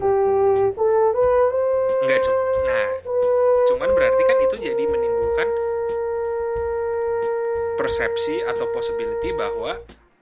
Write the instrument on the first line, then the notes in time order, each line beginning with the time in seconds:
horn
0.00 G4
0.77 A4
1.14 B4
1.51 C5
3.05 B4
3.79 C5
4.58 A#4